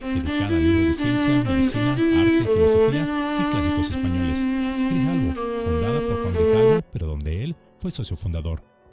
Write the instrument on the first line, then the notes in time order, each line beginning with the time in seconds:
viola
0.01 C4
0.26 D4
0.48 E4
0.98 D4
1.45 C4
1.73 D4
1.96 E4
2.45 A3
2.92 D4
3.91 C4
5.35 A#3
6.34 A3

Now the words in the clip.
dedicada a libros de ciencia, medicina, arte, filosofía y clásicos españoles, Grijalbo, fundada por Juan Grijalbo, pero donde él fue socio fundador,